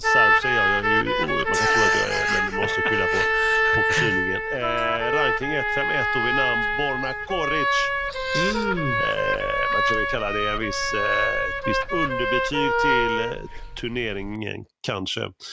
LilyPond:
\new Staff \with { instrumentName = "oboe" } { \time 4/4 \tempo 4 = 144 a'4 gis'4 a'8 b'8 cis''8 a'8~ | a'4 gis'4 a'2~ | a'2. e'4 | a'4 gis'2.~ |
gis'4. cis''2 c''8~ | c''8 ais'8 cis''4 c''8 cis''4.~ | cis''8 dis''4 cis''2~ cis''8 | c''8 cis''8 c''4 ais'2 | }